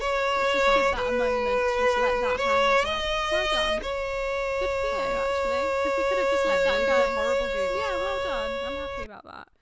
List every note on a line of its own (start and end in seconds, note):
0.00 0.95 C#5
0.96 2.37 B4
2.37 2.84 C#5
2.84 3.80 D#5
3.82 9.06 C#5